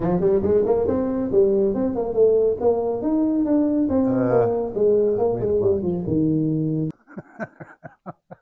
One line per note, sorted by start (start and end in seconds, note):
0.00 0.20 F3
0.20 0.42 G3
0.42 0.64 G#3
0.65 0.87 A#3
0.87 1.30 C4
1.31 1.74 G3
1.74 1.95 C4
1.95 2.13 A#3
2.13 2.56 A3
2.60 3.02 A#3
3.02 3.45 D#4
3.45 3.88 D4
3.89 4.30 C4
4.30 4.73 A#3
4.74 5.18 G#3
5.18 5.39 A#3
5.40 5.61 G#3
5.61 5.82 G3
5.82 6.04 F3
6.06 6.91 D#3